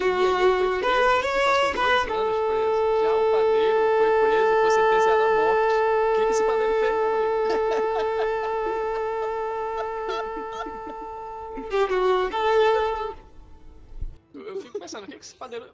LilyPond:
\new Staff \with { instrumentName = "violin" } { \time 4/4 \tempo 4 = 146 fis'2 b'4 cis''4~ | cis''16 b'8. a'2.~ | a'1~ | a'1~ |
a'1~ | a'1~ | a'1~ | a'8 g'8 fis'4 a'2 | }